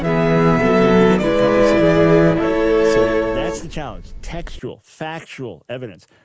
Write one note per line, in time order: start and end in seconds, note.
0.00 0.59 E3
0.00 1.23 B3
0.00 0.60 G#4
0.00 1.17 E5
0.60 1.21 F#3
0.60 1.19 A4
1.17 1.78 G#3
1.17 3.58 E4
1.17 1.79 B4
1.17 2.35 D5
1.78 2.37 E3
1.78 2.37 G#4
2.37 3.56 A3
2.37 3.55 A4
2.37 3.59 C#5